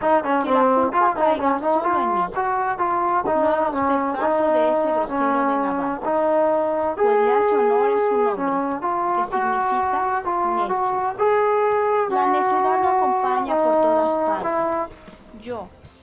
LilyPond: \new Staff \with { instrumentName = "trombone" } { \time 4/4 \tempo 4 = 129 dis'8 cis'8 c'4 f'8 dis'8 cis'8 dis'8 | f'4 fis'4 f'4 dis'4 | cis'4 dis'2 cis'4~ | cis'4 dis'2 gis'4~ |
gis'2 cis'4 f'4 | fis'2 f'4 fis'4 | gis'2 fis'2~ | fis'4 dis'2 e'4 | }